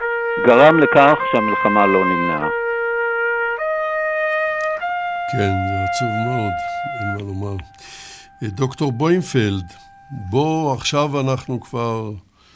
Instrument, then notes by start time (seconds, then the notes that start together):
trumpet
0.00 A#4
1.19 C5
2.41 A#4
3.57 D#5
4.80 F5
7.19 G5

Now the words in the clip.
גרם לכך שהמלחמה לא נמנעה. כן, זה עצוב מאוד, אין מה לומר. אה, דוקטור בוימפלד, בוא עכשיו אנחנו כבר